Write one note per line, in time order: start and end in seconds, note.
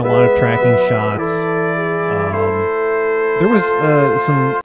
0.00 0.59 G#3
0.00 1.15 B3
0.00 1.18 B4
0.00 1.18 E5
0.59 1.13 F#3
1.13 2.29 E3
1.13 3.47 E4
1.13 1.75 A4
1.13 2.32 D5
1.75 2.30 G#4
2.30 4.61 A3
2.30 4.61 A4
2.30 4.61 C5
3.50 4.61 F4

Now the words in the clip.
a lot of tracking shots. Um, there was uh some